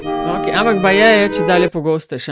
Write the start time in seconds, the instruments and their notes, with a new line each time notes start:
0.00 tuba D#3, clarinet A#3, saxophone G4, violin D#5
0.81 tuba G3, clarinet D#4, saxophone A#4
1.28 tuba G#3, saxophone G#4, violin B4
1.48 clarinet E4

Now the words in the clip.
Okay, ampak ba je, je če dalje pogostejše.